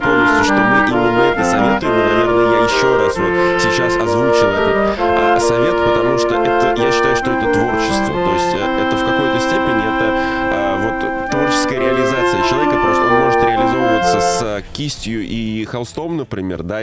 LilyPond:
<<
  \new Staff \with { instrumentName = "flute" } { \time 4/4 \tempo 4 = 133 ais'2 f''2 | dis''4 d''4 c''2~ | c''4 d''4 dis''4 f''4 | d''2 f''4 g''4~ |
g''2 a''4 g''4~ | g''1~ | g''2 e''4 a''4~ | a''4 g''4. f''4. | }
  \new Staff \with { instrumentName = "oboe" } { \time 4/4 f'4 g'4 ais'4 a'8 ais'8 | c''4 ais'2 a'4~ | a'4 ais'2 c''4 | ais'2 c''4 d''4 |
c''1~ | c''1~ | c''4 d''4 c''2 | d''2 c''2 | }
  \new Staff \with { instrumentName = "clarinet" } { \time 4/4 d'4. dis'8 f'4 c'4 | f'2 g'4 f'4~ | f'2 g'4 f'4~ | f'1 |
e'8 d'8 e'4 f'4 e'4~ | e'1~ | e'4 d'4 g'4 f'4~ | f'2 e'4 a'4 | }
  \new Staff \with { instrumentName = "bassoon" } { \time 4/4 ais8 a8 g4 d8 dis8 f8 g8 | a4 ais4 dis4 f4~ | f4 ais4 a8 g8 a4 | ais2 a4 ais4 |
c'8 ais8 a8 g8 f4 c'4~ | c'1~ | c'4 b4 c'4 f'8 e'8 | d'8 c'8 ais4 c'4 f4 | }
>>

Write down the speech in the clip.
полностью, что мы именно это советуем, и, наверное, я еще раз вот сейчас озвучил этот а, совет, потому что это, я считаю, что это творчество, то есть э, это в какой-то степени это а, вот творческая реализация человека, просто он может реализовываться с кистью и холстом, например, да,